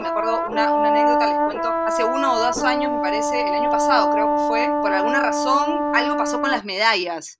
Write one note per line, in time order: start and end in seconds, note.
0.00 0.51 E4
0.51 1.53 D4
1.54 2.56 E4
2.58 6.61 D4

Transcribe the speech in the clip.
Me acuerdo una, una anécdota, les cuento, hace uno o dos años, me parece, el año pasado creo que fue, por alguna razón algo pasó con las medallas.